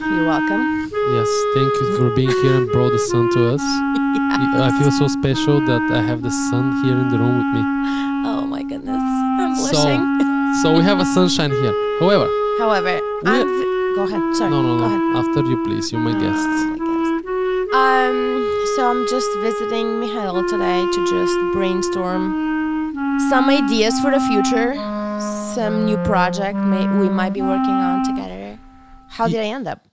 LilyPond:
\new Staff \with { instrumentName = "clarinet" } { \time 4/4 \tempo 4 = 68 dis'4 gis'4. fis'8 gis'8 f'8 | cis'2 dis'4 cis'4~ | cis'2 c'4 cis'4~ | cis'4 gis'2 fis'4 |
e'2 dis'4 e'8 fis'8 | gis'2. f'4~ | f'4 dis'4 cis'4 c'4 | gis4 f4 g4 c'4 | }